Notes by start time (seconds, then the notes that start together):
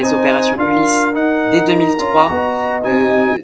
0.00 C4 D#4 C5 G#5
0.57 D4 F4 A#4 F5
1.13 D#4 F#5
1.68 A#5
1.98 C#4 F4
2.27 B3 F#4 D#5
2.82 C4 D#4 G#5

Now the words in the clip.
les opérations Ulysse, dès 2003, euh,